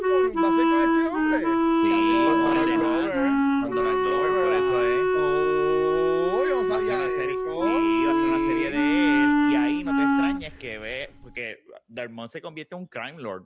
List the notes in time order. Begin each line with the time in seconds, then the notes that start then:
0.00 F#4
0.33 E4
1.11 D#4
1.41 E4
3.11 C#4
3.68 F#4
7.57 E4
8.71 D4
9.82 C#4